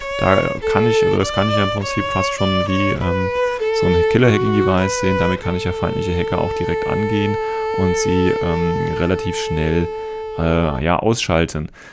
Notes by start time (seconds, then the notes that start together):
0.00 C#5
0.61 A4
1.19 D5
1.81 C#5
2.38 D5
2.66 C#5
3.00 B4
3.59 A4
4.20 F#4
4.78 B4
5.42 A4